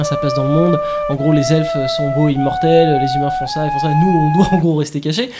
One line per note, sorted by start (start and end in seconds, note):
0.00 1.15 D5
1.16 2.31 E5
2.32 3.45 F#5
3.45 4.60 G#5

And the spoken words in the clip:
a sa place dans le monde. En gros, les elfes sont beaux et immortels, les humains font ça, ils font ça. Nous, on doit en gros rester cachés.